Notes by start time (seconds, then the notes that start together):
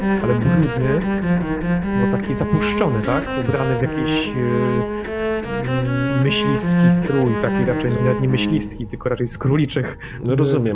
0.00 G3
0.20 G#3
0.43 F3
0.63 A#3
0.81 G#3
1.02 G3
1.22 F3
1.41 D#3
1.61 F3
1.82 G3
2.25 G#3
3.04 C#4
3.25 C4
3.45 A#3
3.84 D#3
4.24 G#3
5.06 A3
5.44 A#3
5.66 C4
5.85 C#4
6.26 G#3
6.62 F3
7.07 A#3
7.26 G#3
7.46 G3
7.66 D#3
7.87 G#3
8.26 G#2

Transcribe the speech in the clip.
ale brudny, no taki zapuszczony, tak? Ubrany w jakiś mm, myśliwski strój, taki raczej no, nawet nie myśliwski, tylko raczej z króliczych, No z rozumiem.